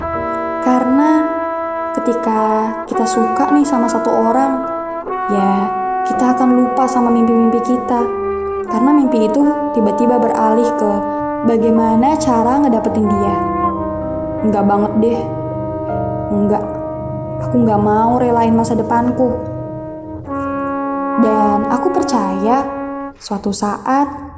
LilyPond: \new Staff \with { instrumentName = "trombone" } { \time 4/4 \tempo 4 = 83 e'1 | fis'4 e'2 fis'4~ | fis'2. g'4 | f'8 dis'8 d'2. |
dis'2 f'4 dis'4~ | dis'1~ | dis'1 | cis'1 | }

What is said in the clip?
Karena ketika kita suka nih sama satu orang, ya kita akan lupa sama mimpi-mimpi kita. Karena mimpi itu tiba-tiba beralih ke bagaimana cara ngedapetin dia. Enggak banget deh. Enggak. Aku nggak mau relain masa depanku. Dan aku percaya suatu saat